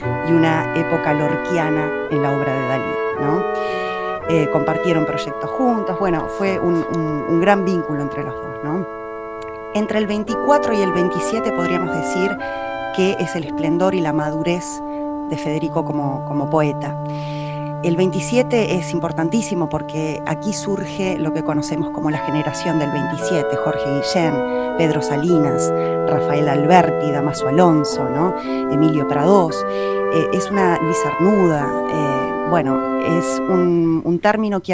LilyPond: <<
  \new Staff \with { instrumentName = "trumpet" } { \time 4/4 \tempo 4 = 57 b'2 cis''4 dis''4 | e''4 cis''2.~ | cis''4.~ cis''16 d''4 e''8 f''8 g''16~ | g''8. fis''2.~ fis''16~ |
fis''1~ | fis''4 a''4 fis''2 | e''1 | d''4 c''4 d''4 e''4 | }
  \new Staff \with { instrumentName = "horn" } { \time 4/4 fis'4. gis'8 a'2 | b'4 a'2.~ | a'4.~ a'16 g'2 a'16~ | a'1~ |
a'1~ | a'2 cis''4 b'8 a'8 | gis'2 a'4 g'8 a'8 | b'4 a'4 g'2 | }
  \new Staff \with { instrumentName = "trombone" } { \time 4/4 d'2 e'4 fis'4 | e'1~ | e'4.~ e'16 d'4 c'8 d'8 e'16~ | e'8. d'2.~ d'16~ |
d'1~ | d'4 e'2 dis'4 | b2 c'8 d'8 e'8 f'8 | g'4 e'4 d'4 c'4 | }
  \new Staff \with { instrumentName = "tuba" } { \time 4/4 b,4 b4 a4 gis8 fis8 | gis4 a2.~ | a4.~ a16 b4 c'4 cis'16~ | cis'8. d'2 d4~ d16~ |
d1 | d'4 cis'4 a4 b4 | e2 a8 b8 c'4 | g4 a4 b4 c'4 | }
>>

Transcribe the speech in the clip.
y una época lorquiana en la obra de Dalí, ¿no? Eh, compartieron proyectos juntos, bueno, fue un, gran vínculo entre los dos, ¿no? Entre el 24 y el 27 podríamos decir que es el esplendor y la madurez de Federico como, como poeta. El 27 es importantísimo porque aquí surge lo que conocemos como la generación del 27, Jorge Guillén, Pedro Salinas, Rafael Alberti, Damaso Alonso, ¿no? Emilio Prados. Eh, es una Luis Arnuda, eh, bueno, es un, término que